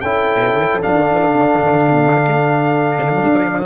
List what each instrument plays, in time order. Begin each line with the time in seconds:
0.00 tuba C#4, trombone E4, horn A4, trumpet G5
0.80 trombone D4, tuba D4, trumpet F5
1.61 tuba D3
3.23 tuba D4